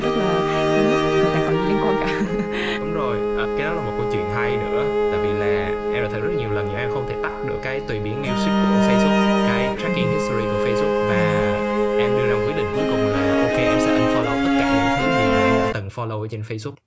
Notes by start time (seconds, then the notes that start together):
0.00 D#3 A#3 G4 D#5
1.48 D#4 A#4
2.24 G#3 G#4 C5
8.23 G3 A#4 D#5
9.77 G#3 G#4 C5
12.73 C4 D#5
13.11 A#3 C#4
13.50 C4 D#4
14.23 C#4 F5
14.62 A#4
14.97 A3 C4 C5